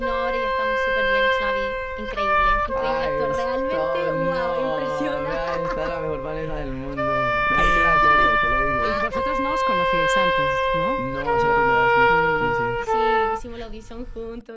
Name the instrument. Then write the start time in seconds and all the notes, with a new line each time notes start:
oboe
0.00 C5
2.15 D5
2.68 C5
6.96 D5
9.11 C5
11.25 A#4
12.86 A4